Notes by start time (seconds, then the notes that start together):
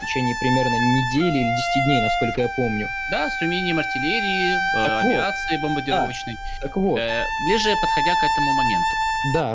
0.00 A5
1.19 F5
2.38 G5
7.07 A5